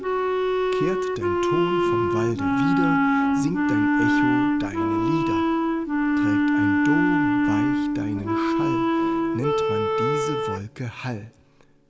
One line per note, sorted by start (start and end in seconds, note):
0.00 1.18 F#4
1.19 2.34 F4
2.34 3.52 C#4
3.52 4.70 D4
4.72 5.86 E4
5.86 8.21 D4
8.23 9.40 E4
9.40 10.58 A4